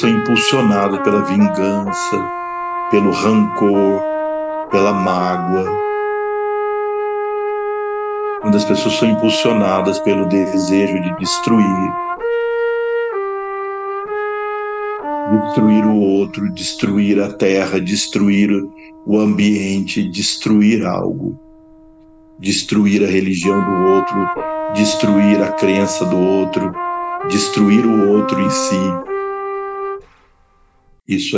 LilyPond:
\new Staff \with { instrumentName = "trombone" } { \time 4/4 \tempo 4 = 64 gis'4 cis'8 dis'8 f'2 | dis'4 f'8 fis'8 gis'2~ | gis'4 dis'2. | f'4 ais'4 g'4 gis'4 |
d'4 dis'2.~ | dis'1~ | dis'4 f'4 dis'2~ | dis'8 f'8 g'4 c'4 g'4 | }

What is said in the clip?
são impulsionadas pela vingança, pelo rancor, pela mágoa, quando as pessoas são impulsionadas pelo desejo de destruir, destruir o outro, destruir a terra, destruir o ambiente, destruir algo, destruir a religião do outro, destruir a crença do outro, destruir o outro em si. Isso